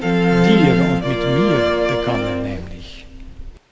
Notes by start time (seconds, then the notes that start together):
0.00 F3 C4 A4 F5
1.01 A#3 F4 D5
2.04 C4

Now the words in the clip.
dir und mit mir begonnen, nämlich?